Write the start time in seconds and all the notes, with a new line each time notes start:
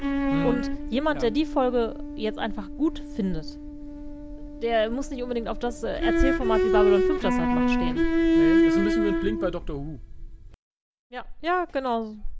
0.00 C#4
0.74 D4
6.00 E4
6.41 F#4
7.21 B3
7.95 E4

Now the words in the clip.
Und jemand, Ja. der die Folge jetzt einfach gut findet, der muss nicht unbedingt auf das äh, Erzählformat wie Babylon 5 das halt macht stehen. Nee, ist ein bisschen wie ein Blink bei Doctor Who. Ja, ja, genau.